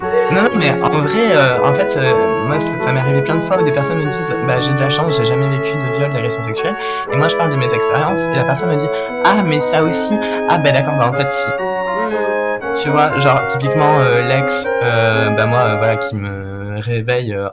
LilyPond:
<<
  \new Staff \with { instrumentName = "trumpet" } { \time 4/4 \tempo 4 = 119 cis''2 a'4 b'4 | cis''4 b'2 cis''4~ | cis''4 d''4 e''2~ | e''4 cis''4 d''4 cis''4 |
gis''4 fis''2. | gis''2 f''4 ais''4 | gis''4 fis''4 f''4 dis''4 | f''4 g''4 gis''4 f''4 | }
  \new Staff \with { instrumentName = "horn" } { \time 4/4 a'4 gis'4 fis'4 e'4~ | e'1 | a'1~ | a'2 b'4 a'4 |
b'4 cis''4 b'4. a'8 | gis'4 dis''4 cis''2 | c''4 ais'4 gis'8 ais'8 c''4 | cis''4 c''8 cis''8 dis''4. cis''8 | }
  \new Staff \with { instrumentName = "trombone" } { \time 4/4 fis'4 cis'2 b4 | a4 gis8 a8 b8 gis8 a8 cis'8 | fis'2 cis'2~ | cis'4 fis'4 e'2~ |
e'2. dis'4~ | dis'2 gis'4 fis'8 f'8 | dis'4 cis'8 dis'8 f'8 fis'8 gis'4~ | gis'4 ais'4 gis'2 | }
  \new Staff \with { instrumentName = "tuba" } { \time 4/4 fis4 f4 fis4 gis4 | a4 e8 fis8 gis8 e8 a8 gis8 | fis8 e8 d4 a2~ | a2 gis4 a4 |
e4 a4 b4. c'8~ | c'2 cis'4 fis4 | gis4 ais8 c'8 cis'4 gis4 | cis'8 c'8 cis'8 ais8 c'8 gis8 cis'4 | }
>>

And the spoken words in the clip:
Non, non, mais en vrai, euh, en fait, euh, moi, ça, ça m'est arrivé plein de fois où des personnes me disent, bah, j'ai de la chance, j'ai jamais vécu de viol, d'agression sexuelle. Et moi, je parle de mes expériences, et la personne me dit, ah, mais ça aussi. Ah, bah, d'accord, bah, en fait, si. Hmm, Tu vois, genre, typiquement, euh, l'ex, euh, bah, moi, euh, voilà, qui me réveille euh,